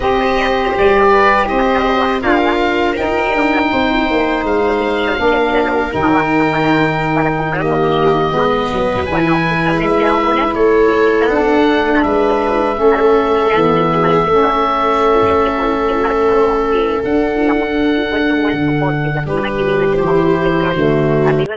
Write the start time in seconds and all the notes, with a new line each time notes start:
0.00 C4 G4 C5 D#5
0.77 G3 D5
1.09 B4
1.47 C4 C5 D#5
2.20 D4 F4 A#4 F5
2.96 D#4 G5
3.34 D4
3.72 C4 C5
4.10 A#3
4.43 G#3 F5
5.17 A#3 D4 A#4
5.90 D#3 D#4 G5
7.59 A#3 G4 D#5
8.31 G#3 B3 B4
8.72 F#3
9.05 E3 E4 G#5
9.81 G#3 E5
10.54 A3 A4 C#5
11.29 D4 F#5
12.02 G#3 B4 E5
12.75 A3 C#4 A4
13.52 E3 B3
13.91 G#4
14.24 A3 C#4 A4
17.04 D4 F#5
18.52 D3
19.26 G3 G4 B4
19.96 E3 E4 C5
20.73 D3 A3 F#4